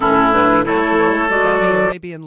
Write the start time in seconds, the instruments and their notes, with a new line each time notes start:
0.00 bassoon A2, clarinet C#4, oboe E4, flute A4
0.32 clarinet D4, flute B4
0.64 bassoon A3, clarinet E4, oboe A4, flute C#5
1.29 bassoon G#3, clarinet F#4, flute D5
1.60 bassoon F#3